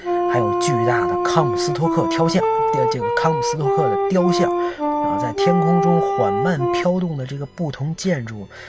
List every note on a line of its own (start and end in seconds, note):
0.00 1.78 F4
1.78 2.36 E4
2.36 2.95 A4
2.98 3.57 A#4
3.58 4.12 G4
4.12 4.71 F4
4.75 5.33 D4
5.33 6.52 G4
6.55 6.84 F4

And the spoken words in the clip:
还有巨大的康姆斯托克雕像，这这个康姆斯托克的雕像，啊，在天空中缓慢飘动的这个不同建筑，